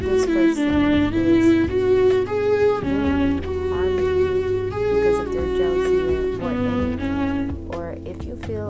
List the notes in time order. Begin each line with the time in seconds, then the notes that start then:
0.00 F#4
0.27 E4
0.56 D4
1.11 E4
1.68 F#4
2.26 G#4
2.82 C#4
3.44 F#4
4.71 G#4
5.25 F#4
6.40 B3
6.98 C#4